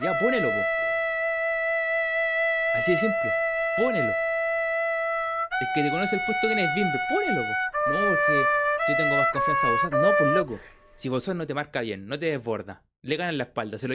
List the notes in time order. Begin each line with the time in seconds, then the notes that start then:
0.00 E5
5.50 F#5
7.73 D5
8.78 E5
9.34 C#5
9.92 D5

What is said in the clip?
Ya, ponelo, po. Así de simple. Pónelo. El que te conoce el puesto, ¿quién es Bimber? Pónelo, po. No, porque yo tengo más confianza a vos. No, pues loco. Si vos no te marca bien, no te desborda, le ganan la espalda, se lo